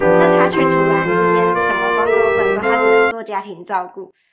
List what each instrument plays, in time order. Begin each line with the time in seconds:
0.00 tuba F3, trombone B3, horn D4, trumpet G4
0.52 tuba E3, trombone C4, horn G4, trumpet C5
1.04 tuba F3, trombone F4, horn A4
1.54 tuba A#3, horn A#4, trumpet D5
2.05 tuba A3, trombone G4, trumpet E5
2.36 tuba G3
2.60 tuba A3, trombone C4, horn A4, trumpet F5